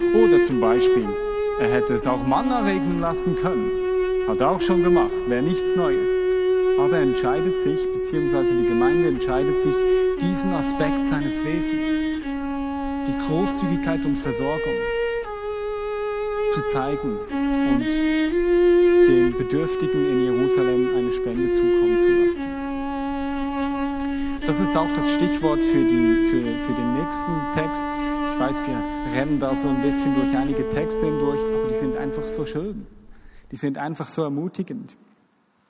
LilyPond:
\new Staff \with { instrumentName = "viola" } { \time 4/4 \tempo 4 = 59 f'8 fis'8 gis'4 cis'4 fis'4~ | fis'8 f'8 fis'2. | f'4 fis'4 cis'4 dis'4 | cis'2 ais'4 gis'4~ |
gis'4 cis'8 dis'8 f'4 fis'4~ | fis'4 f'4 cis'2 | d'4 e'4 d'2~ | d'4 cis'4 a2 | }